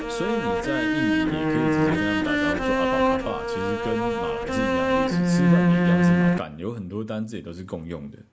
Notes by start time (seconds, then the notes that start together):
0.00 A#3
0.64 D#4
1.29 D#3
1.94 D#4
2.25 D4
2.57 C4
3.20 A#3
4.47 C4
5.10 F3